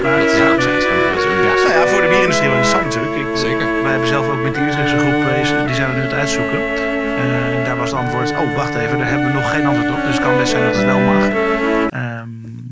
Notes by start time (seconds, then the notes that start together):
0.00 C#4 E4 A#4 E5
0.56 D4 F#4 B4 D5
0.84 E4
1.14 F#4 A#4 C#5
1.70 B3 B4 D5
2.25 G#3 E4 E5
2.82 A3 A4 C#5
4.52 D3 D4 F#5
5.66 A3 C#4 E5
7.93 D3 D4 F#5
9.10 D4
9.94 C#4
10.21 B3 B4
10.48 A3
10.74 G3 E5
11.32 A3 C#4 A4
11.62 E4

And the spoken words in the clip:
ja dat is Ja, een accijns. dat is een. Nou ja, voor de bierindustrie wel interessant natuurlijk. Ik bedoel, Zeker. Wij hebben zelf ook met die Utrechtse groep, eh, is, die zijn we nu aan het uitzoeken. Eh, daar was het antwoord, oh wacht even, daar hebben we nog geen antwoord op. Dus het kan best zijn dat het wel mag. Ehm